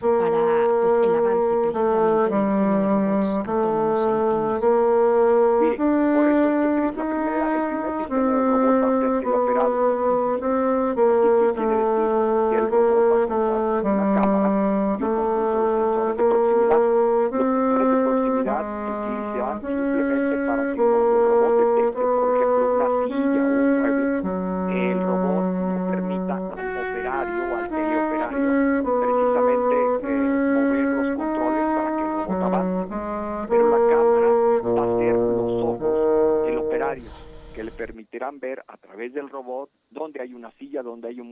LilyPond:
\new Staff \with { instrumentName = "bassoon" } { \time 4/4 \tempo 4 = 52 ais4. a8 g4 a4 | ais4 d'4 dis'4 c'4 | b4 c'8 ais8 a4 ais8 a8 | g4 a4 ais4 c'4 |
gis4 cis'4 ais4 b4 | cis'4 fis2 fis'8 f'8 | dis'8 cis'8 b4 cis'4 dis'4 | fis8 gis8 ais4 ais,4 dis4 | }